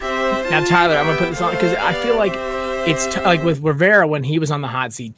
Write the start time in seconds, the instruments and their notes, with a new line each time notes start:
0.00 cello C4, viola G4, violin C5 E5
0.43 cello F4, viola F4, violin A5
0.67 violin F5
0.88 cello B3, viola G4, violin E5 G5
1.31 cello A3, viola A4, violin C5 F5
1.78 cello B3, viola G4, violin D5
2.21 cello C4, violin C5 E5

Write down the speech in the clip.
Now, Tyler, I'm gonna put this on because I feel like it's t- like with Rivera when he was on the hot seat.